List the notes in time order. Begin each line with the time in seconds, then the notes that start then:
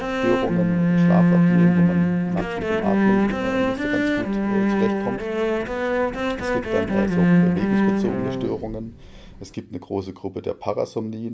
0.00 C4
0.48 F3
2.40 A#3
2.61 A3
2.82 G3
3.31 C4
3.77 D4
4.24 G3
5.18 A3
5.66 B3
6.14 C4
6.39 B3
6.64 A3
6.88 G3
7.09 F3
7.59 G3
8.06 C3